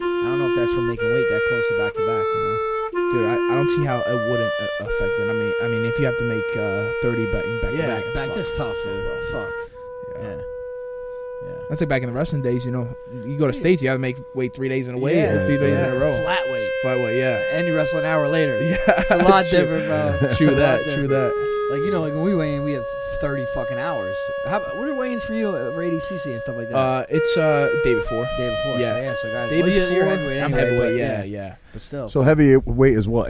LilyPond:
\new Staff \with { instrumentName = "clarinet" } { \time 4/4 \tempo 4 = 62 f'4 ais'4 a'4 f'4 | d''4 ais'2.~ | ais'2 b'2~ | b'2.~ b'8. c''16~ |
c''1~ | c''8. cis''4 gis'4 cis''4~ cis''16~ | cis''1 | ais'4 dis''4 cis''4. b'8 | }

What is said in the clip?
I don't know if that's from making weight that close to back to back. You know. Dude, I, I don't see how it wouldn't uh, affect it. I mean, I mean, if you have to make uh, thirty back back yeah, to back, it's back fuck. that's tough, Fuck, dude. bro. Fuck. Yeah. Yeah. Yeah. That's like back in the wrestling days. You know, you go to states, you have to make wait three days in a way, Yeah. three days right. in a row. Flat weight. Flat weight, yeah, And you wrestle an hour later. yeah. It's a lot True. different, bro. True A lot that. True that. Like you know, like when we weigh in, we have thirty fucking hours. How about, what are weigh-ins for you for ADCC and stuff like that? Uh, it's uh day before. Day before, yeah. so yeah. So guys, Day well, you're, before. you're heavyweight. I'm anyway, heavyweight. but Yeah, yeah. But still, So heavy weight is what?